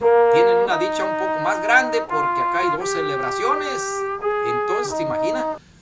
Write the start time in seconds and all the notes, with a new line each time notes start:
0.00 A#3
0.68 D#4
2.09 F4
2.80 G4
4.21 G#4
4.89 D#4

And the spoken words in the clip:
tienen una dicha un poco más grande porque acá hay dos celebraciones. Entonces, ¿se imagina?